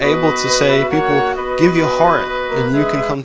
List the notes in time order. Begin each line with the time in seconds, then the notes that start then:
0.00 B2 F#4 B4 D#5
0.46 B3
0.68 E5
0.90 A#3 C#5 F#5
1.34 B3 B4 D#5
2.49 A#3
2.69 G#3 G#4 E5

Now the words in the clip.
able to say, people, give your heart and you can come